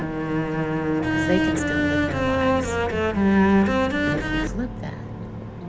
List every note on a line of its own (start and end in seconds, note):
0.00 1.03 D#3
1.03 1.55 D#4
1.58 2.11 D4
2.11 2.63 C4
2.63 2.90 A#3
2.90 3.14 A3
3.14 3.67 G3
3.67 3.90 C4
3.90 4.17 D4
4.21 4.47 D#4